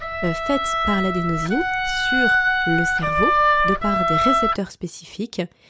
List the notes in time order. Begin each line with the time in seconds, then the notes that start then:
0.00 E5
1.49 F#5
3.01 D5
3.80 E5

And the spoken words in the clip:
euh, faite par l'adénosine sur le cerveau de par des récepteurs spécifiques